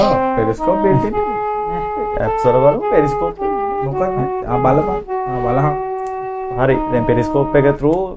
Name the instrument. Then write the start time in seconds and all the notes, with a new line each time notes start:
saxophone
0.00 C4
0.57 D#4
1.10 G#4
2.22 A4
2.77 G#4
3.36 G4
3.88 F#4
4.46 G#4
5.03 F#4
6.66 D#4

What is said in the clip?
පෙරිස්කෝප් බෙල්ටෙන්නේ ඇප්සරවරු පෙරිස්කෝප් මොකද බලපන්. බලහම් හරි දැන් පෙරිස්කෝප් එක තරු